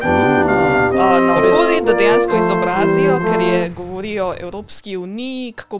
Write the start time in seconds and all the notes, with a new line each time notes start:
0.00 B3 D4 G4 G5
0.47 F5
0.91 C4 D#5
1.38 A3 F4
1.82 A#3 D5
2.28 F3 A3 C5
2.72 E3 G3 G4
3.18 F3 A3 F4